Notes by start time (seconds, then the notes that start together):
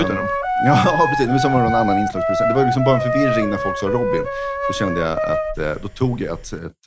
0.00 C#5
0.42 F#5
0.81 G#5
1.26 F#5
2.13 E5
2.54 F#5
2.77 E5
2.98 D#5
3.41 C#5
3.84 B4
4.23 C#5
5.13 D#5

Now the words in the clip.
ut honom? Ja, precis. Men sen var det någon annan inslagsproducent. Det var liksom bara en förvirring när folk sa Robin. Då kände jag att, eh, då tog jag ett, ett,